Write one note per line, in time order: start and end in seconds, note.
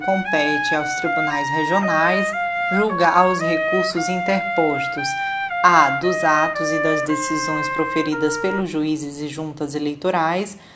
0.00 0.25 F#5
0.25 0.77 G#5
0.79 1.05 F#5
1.05 1.30 F5
1.30 1.82 A#5
1.82 2.32 D#5
2.32 2.85 F5
2.88 3.39 C#5
3.39 3.92 D#5
3.96 4.97 F5
4.97 5.49 G5
5.49 6.02 F5
6.02 6.54 D#5
6.54 7.07 D5
7.08 8.11 C5
8.11 8.64 A#4